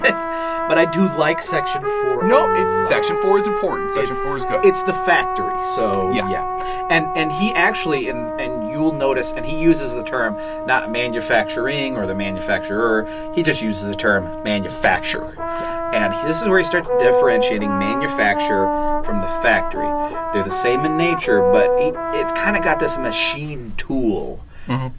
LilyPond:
\new Staff \with { instrumentName = "trombone" } { \time 4/4 \tempo 4 = 82 e'2 fis'8 gis'8 a'4 | gis'4 g'4 fis'2~ | fis'2. dis'4~ | dis'1~ |
dis'1~ | dis'4 e'2 b4 | cis'4 d'4 e'4 d'8 e'8 | fis'4 b4 e'2 | }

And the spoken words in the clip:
But I do like section 4 No, it's lot. section four is important. Section It's- four is good. It's the factory, so Yeah. yeah. And and he actually and and you'll notice, and he uses the term not manufacturing or the manufacturer. He just uses the term manufacturer. And he- this is where he starts differentiating manufacture from the factory. They're the same in nature, but he, it's kind of got this machine tool Mm-hmm.